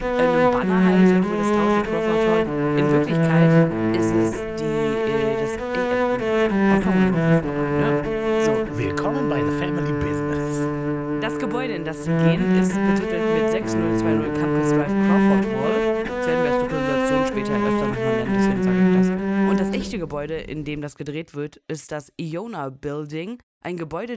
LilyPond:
\new Staff \with { instrumentName = "cello" } { \time 4/4 \tempo 4 = 97 b4 fis4 gis4 a4 | d4 e4 a,4 a4~ | a4 b4 a8 g8 fis8 e8 | d4 a4 d2~ |
d2.~ d8 e8 | fis8 g8 a4 a,4 d4 | g4 a4 b4 c'4 | gis4 a8 g8 fis4 g4 | }